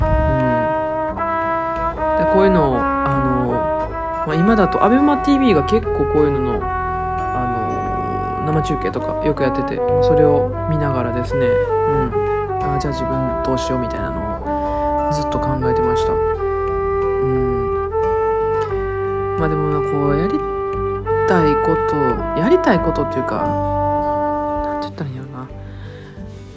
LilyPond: \new Staff \with { instrumentName = "trombone" } { \time 4/4 \tempo 4 = 77 dis'4. e'4 dis'4 cis'8~ | cis'8 dis'8 e'8 fis'2 gis'8~ | gis'8 fis'2. dis'8 | cis'8 b4 e'4 b'8 a'8 gis'8 |
fis'8 e'2 d'4. | a'4 g'2 a'4 | g'2. a'4~ | a'8 e'4. d'2 | }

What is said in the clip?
うん。でこういうのをあの、まあ、今だと ABEMATV が結構こういうのの あの生中継とかよくやっててそれを見ながらですね、うん、あじゃあ自分どうしようみたいなのをずっと考えてました。うん。まあでもこうやりたいことやりたいことっていうか何て言ったらいいんやろな。